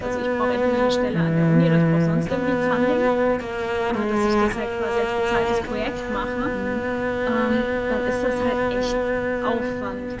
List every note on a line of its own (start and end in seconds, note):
0.00 1.13 B3
1.13 2.26 E3
2.29 3.40 B3
3.40 3.94 A#3
3.94 4.51 G#3
4.51 5.64 A#3
5.66 10.18 B3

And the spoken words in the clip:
also ich brauche entweder eine Stelle an der Uni oder ich brauche sonst irgendwie ein Funding, äh, dass ich das halt quasi als bezahltes Projekt mache, mhm. ähm, dann ist das halt echt Aufwand,